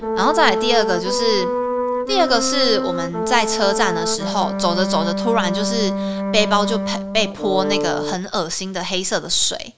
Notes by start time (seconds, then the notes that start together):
0.00 A3
1.02 B3
2.05 C4
3.12 A3
4.18 G3
7.37 D3